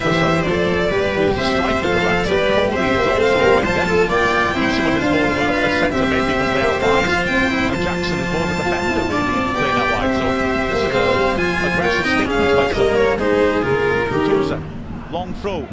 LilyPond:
<<
  \new Staff \with { instrumentName = "violin" } { \time 4/4 \tempo 4 = 132 e''4 d''2 e''4 | f''4 d''4 e''4 f''4 | a''4 g''2 f''4~ | f''4 e''2 f''4 |
g''4 a''2.~ | a''4 g''4 e''2 | f''4 gis''4 g''4 f''4 | dis''8 cis''8 c''4 ais'2 | }
  \new Staff \with { instrumentName = "viola" } { \time 4/4 c''2 b'4 c''4~ | c''4 b'4 c''4. ais'8 | c''8 a'8 d''4 c''2 | b'4 c''2.~ |
c''1 | d''2 c''2~ | c''2 cis''8 dis''8 gis'4 | ais'4 gis'2 g'4 | }
  \new Staff \with { instrumentName = "cello" } { \time 4/4 g'4 a'4 g'2 | a'4 g'2 c'4 | f'2 e'4 f'4~ | f'4 g'2 c'8 f'8~ |
f'8 e'8 f'2.~ | f'4 g'2. | c'4 f'4. dis'8 cis'4 | ais4 dis'4 f'4 dis'8 cis'8 | }
  \new Staff \with { instrumentName = "tuba" } { \time 4/4 e4 f4 g4 c'4 | f4 g4 c'8 ais8 a8 g8 | f4 ais4 c'4 d'4~ | d'4 c'4. ais8 a8 f8 |
c'4 f2 f'8 e'8 | d'8 c'8 b4 c'4. ais8 | gis8 g8 f4 ais8 c'8 cis'4 | g4 gis4 cis4 dis4 | }
>>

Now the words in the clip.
for Sutton. He is a striker for Wrexham. Coley is also a winger. Beautyman is more of a, a centre mid who can play out wide. And Jackson is more of a defender, really, playing out wide. So this is a aggressive statement by Sutton. Tozer, long throw,